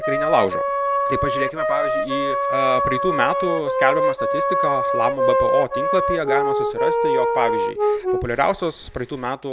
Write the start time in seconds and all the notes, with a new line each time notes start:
0.00 D#5
0.48 C#5
1.55 D#5
2.06 C#5
3.64 C5
4.15 C#5
5.14 C5
5.68 C#5
6.22 G#4
6.74 A#4
7.73 G#4
8.00 F#4